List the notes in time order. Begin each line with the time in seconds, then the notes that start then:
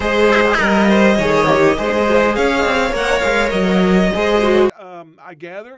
0.00 G#3 G#4 C5 D#5
0.57 G3 A#4
0.89 C5
1.16 D#3 G#4 C#5
1.46 G4
1.76 G#3 G#4 C5
2.35 C#4 C#5 F5
2.64 C4
2.91 A#3 A#4 F#5
3.19 G#3 F5
3.50 F#3 D#5
4.14 G#3 G#4 C5
4.42 F#4